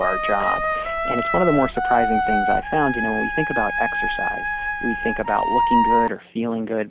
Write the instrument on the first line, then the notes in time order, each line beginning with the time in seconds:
flute
0.00 D#5
0.84 E5
1.74 F#5
2.62 G#5
5.23 A#5